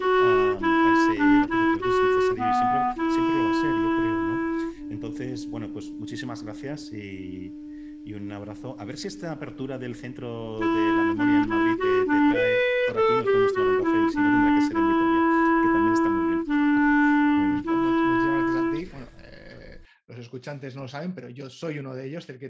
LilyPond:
\new Staff \with { instrumentName = "clarinet" } { \time 4/4 \tempo 4 = 102 fis'4 e'4 d'8 e'8 fis'4 | b4 e'2. | d'1~ | d'1~ |
d'2 e'4 d'8 e'8 | fis'8 d'8 b'4 a'8 g'8 fis'8 e'8 | d'4 e'2. | d'2 e'2 | }